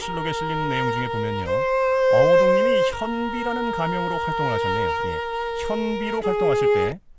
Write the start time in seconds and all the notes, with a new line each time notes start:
0.00 A#4
1.45 C5
2.92 A#4
6.21 G#4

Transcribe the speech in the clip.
실록에 실린 내용 중에 보면요. 어우동 님이 현비라는 가명으로 활동을 하셨네요. 예. 현비로 활동하실 때